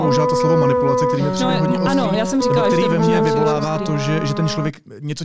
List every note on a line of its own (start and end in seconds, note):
0.00 1.18 B3
1.18 2.35 F#3
2.37 2.96 B3
2.97 3.55 A3
3.55 4.70 G#3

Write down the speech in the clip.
použila to slovo manipulace, který mi přijde no, hodně ostrý. Ano, já jsem říkala, který že ve mně vyvolává to, že, že ten člověk něco